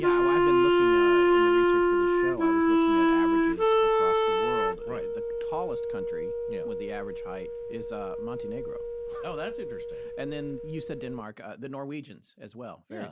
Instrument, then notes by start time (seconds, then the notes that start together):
clarinet
0.00 F4
2.37 E4
3.57 A4
4.74 A#4